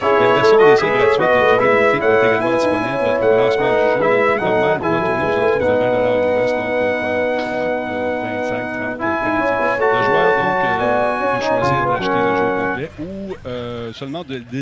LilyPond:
<<
  \new Staff \with { instrumentName = "trumpet" } { \time 4/4 \tempo 4 = 150 cis''4. dis''8 e''4 dis''4 | e''4 fis''4 gis''2 | fis''2 e''4 fis''4 | gis''2 fis''2~ |
fis''1~ | fis''2~ fis''8 gis''4.~ | gis''8 a''2~ a''8 gis''4~ | gis''4.~ gis''16 fis''2~ fis''16 | }
  \new Staff \with { instrumentName = "horn" } { \time 4/4 gis'4 a'4 b'8 cis''8 b'4~ | b'4 cis''4 b'4 cis''4~ | cis''4 b'2 a'4 | gis'8 a'8 b'2.~ |
b'1~ | b'2.~ b'8 cis''8~ | cis''2. d''4 | cis''4. b'8 ais'2 | }
  \new Staff \with { instrumentName = "trombone" } { \time 4/4 e'4. fis'8 gis'4 fis'4 | e'1~ | e'4 dis'4 e'4 dis'4 | e'2 dis'2~ |
dis'1~ | dis'2~ dis'8 e'4.~ | e'8 fis'2.~ fis'8~ | fis'8 dis'8 f'4 cis'2 | }
  \new Staff \with { instrumentName = "tuba" } { \time 4/4 cis'8 b8 a4 gis8 a8 b8 a8 | gis4 a4 e'8 dis'8 cis'8 b8 | a2 gis4 fis4 | e8 fis8 gis8 a8 b2~ |
b1~ | b2~ b8 e'8 dis'8 cis'8 | b8 a8 gis8 a8 fis4 b4 | cis'4 cis4 fis2 | }
>>